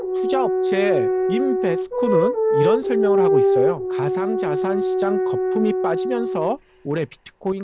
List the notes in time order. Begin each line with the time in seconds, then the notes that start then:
0.00 F#4
1.91 B4
2.34 A4
2.82 G4
3.76 F#4